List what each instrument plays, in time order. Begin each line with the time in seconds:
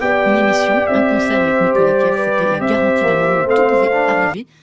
0.00 tuba B3, trombone G4, horn D5, trumpet G5
0.86 tuba C4, trumpet E5
1.31 horn C5
1.73 tuba G3, trumpet D5
2.16 horn B4
2.59 tuba C4, horn C5, trumpet E5
3.02 tuba A#3
3.45 tuba A3, trombone C4, trumpet F5
3.91 trombone D4